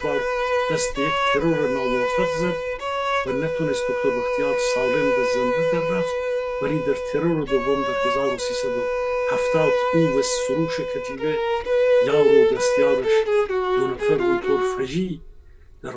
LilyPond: \new Staff \with { instrumentName = "violin" } { \time 4/4 \tempo 4 = 129 b'2 cis''4 b'4~ | b'2 cis''4 b'4~ | b'1~ | b'1 |
cis''2 b'2~ | b'1 | ais'4 b'4 a'4 b'4 | a'8 gis'8 fis'4 gis'8 f'8 fis'4 | }